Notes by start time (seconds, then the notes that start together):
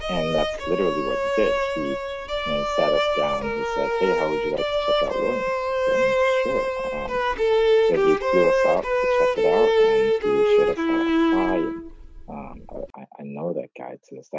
0.00 D#5
0.59 C#5
2.28 D5
3.41 A#4
4.57 D5
5.09 C5
7.07 B4
7.37 A4
7.95 G4
8.20 C5
8.83 B4
9.35 A4
10.21 G#4
10.76 E4